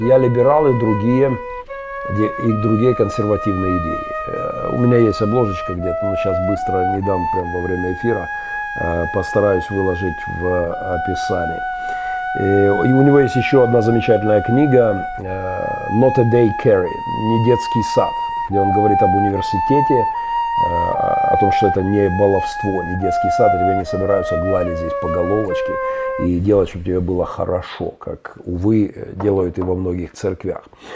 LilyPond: \new Staff \with { instrumentName = "flute" } { \time 4/4 \tempo 4 = 73 b'2 cis''4 dis''4~ | dis''2. e''4 | fis''8 a''8 gis''2.~ | gis''4 fis''2.~ |
fis''2~ fis''8 gis''4.~ | gis''8 ais''2 g''4 a''8~ | a''8 ais''4 g''4 gis''4. | f''4 dis''4 cis''4 c''4 | }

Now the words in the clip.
Я либерал и другие и другие консервативные идеи. Э, у меня есть обложечка где-то, но сейчас быстро не дам прямо во время эфира. постараюсь выложить в описании. И у него есть еще одна замечательная книга «Not a Day Carry», «Не детский сад», где он говорит об университете, о том, что это не баловство, не детский сад, и тебя не собираются гладить здесь по головочке и делать, чтобы тебе было хорошо, как, увы, делают и во многих церквях.